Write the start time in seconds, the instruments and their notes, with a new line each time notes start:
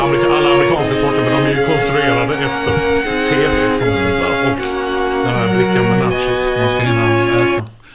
0.00 cello A#3, viola F4, violin A#4 C#5
0.76 cello C4, viola D#4, violin G#4 D#5
1.54 cello C#4, viola C#4, violin F5
2.28 cello A#3, violin A#4 F#5
3.04 cello C4, viola D#4, violin G#4
3.78 cello C#4, viola C#4, violin F5
4.58 cello A#3, violin F#4 F#5
5.31 cello F#3, viola F#4, violin A#4
6.08 cello B3, violin D#5 G#5
6.83 cello C#4, viola F4, violin C#5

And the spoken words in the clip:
Amerika, alla amerikanska sporter, men de är ju konstruerade efter tv på något sätt. ja. Och den här brickan med nachos man ska hinna äta.